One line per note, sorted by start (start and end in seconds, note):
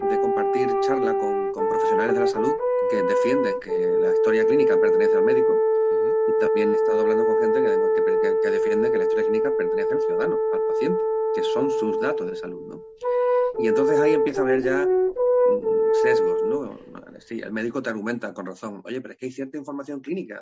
0.00 1.57 G4
1.57 2.07 A4
2.07 2.33 G4
2.34 2.59 A4
2.59 3.63 B4
3.67 13.01 A4
13.01 13.53 B4
13.55 14.33 A4
14.34 14.60 G4
14.62 15.14 F#4
15.16 15.62 B4
15.62 16.66 A4